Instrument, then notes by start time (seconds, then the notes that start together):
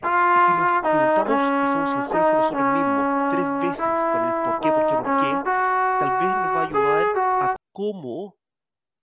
trombone
0.03 F4
0.83 D#4
1.26 C#4
2.12 D#4
2.53 C#4
3.78 E4
4.61 D#4
5.05 C#4
5.45 F#4
6.73 G#4
7.15 F#4